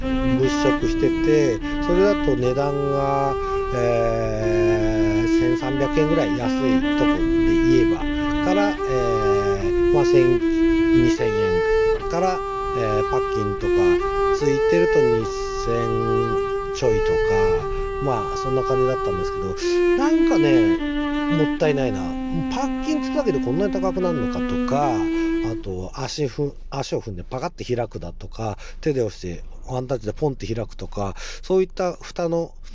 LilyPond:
\new Staff \with { instrumentName = "viola" } { \time 4/4 \tempo 4 = 75 c'8 d'8 e'4 d'4 g'4~ | g'4. f'8 e'4 d'4 | c'8 d'8 e'4 d'4 g'4 | f'4 e'4 a'4 g'4~ |
g'4 f'8 g'8 a'4 g'4~ | g'4 a'4 g'2~ | g'8 f'8 e'4 d'4 c'4~ | c'2 b4 e'4 | }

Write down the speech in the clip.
う物色してて、それだと値段が、えー、1300円ぐらい安いとこで言えば、から、えー、まあ、1000、2000円 から、えー、パッキンとかついてると2000 ちょいとか、まあ、そんな感じだったんですけど、なんかね、もったいないな。パッキンつくだけでこんなに高くなるのかとか、あと足ふ足を踏んでパカって開くだとか、手で押してワンタッチでポンって開くとか、そういった蓋の